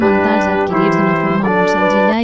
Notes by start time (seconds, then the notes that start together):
0.00 G3 D4 G4 B4
0.69 E3 E4 C5
1.43 F#3 D4 A4 D5
1.77 B4